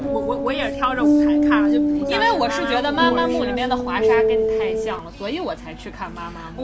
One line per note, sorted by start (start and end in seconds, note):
0.00 0.99 C#4
0.99 1.97 D4
1.97 2.97 C#4
2.99 3.97 B3
3.97 4.97 A3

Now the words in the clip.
我我我也是挑着舞台看了，就比如像因为我是觉得《妈妈木》里面的华莎跟你太像了，所以我才去看《妈妈木》。